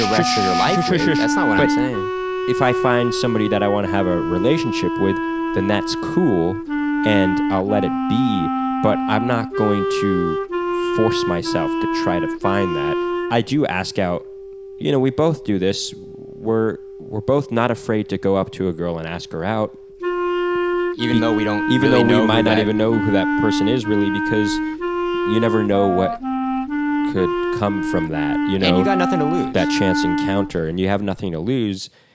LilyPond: \new Staff \with { instrumentName = "clarinet" } { \time 4/4 \tempo 4 = 63 b4 d'4 fis'2 | e'2. d'4 | c'2 g'4 f'4 | e'4 f'4 g'2~ |
g'1~ | g'4 f'4 dis'2 | d'4 dis'4 f'4 ais8 c'8 | d'8 f'8 dis'8 d'8 c'4 d'4 | }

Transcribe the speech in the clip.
the rest of your life shh, with. shh. That's not what I'm saying. if I find somebody that I want to have a relationship with, then that's cool and I'll let it be. But I'm not going to force myself to try to find that. I do ask out, you know, we both do this. We're we're both not afraid to go up to a girl and ask her out, even though we don't, even really though we might not that- even know who that person is really, because you never know what could come from that. You know, and you got nothing to lose. that chance encounter and you have nothing to lose